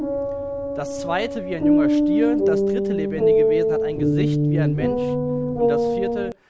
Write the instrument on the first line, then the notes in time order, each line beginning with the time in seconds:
tuba
0.00 C#4
1.60 D4
2.38 G3
3.17 A3
3.97 D3
4.80 B3
5.56 A#3